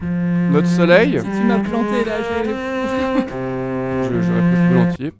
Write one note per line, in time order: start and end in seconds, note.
0.00 1.23 F3
1.23 1.64 G3
1.66 2.05 G#3
2.05 2.45 A#3
2.45 3.27 C4
3.30 4.12 C3
4.12 4.95 F3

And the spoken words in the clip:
Notre Soleil, Si tu m'as planté là, j'ai. je, je répète volontiers.